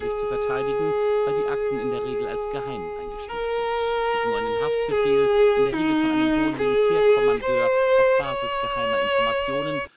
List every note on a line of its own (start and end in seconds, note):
0.00 3.28 G#4
3.28 4.91 A#4
4.91 5.72 G#4
5.72 6.55 D#4
6.58 7.40 G#4
7.41 8.23 C5
8.23 9.87 C#5